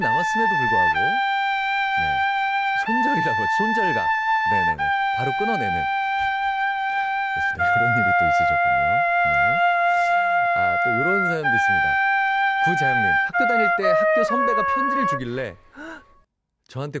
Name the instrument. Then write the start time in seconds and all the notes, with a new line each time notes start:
trumpet
0.00 A5
0.94 G5
2.85 A5
4.77 G5
7.58 F5
11.42 G5
13.32 F5
13.81 D#5
14.28 C#5